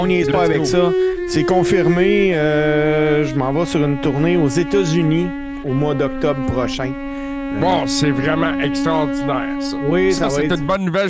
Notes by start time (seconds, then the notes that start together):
0.00 G#4
0.59 F#4
1.15 F4
2.30 D#4
3.40 C#4
5.67 C4
6.78 C#4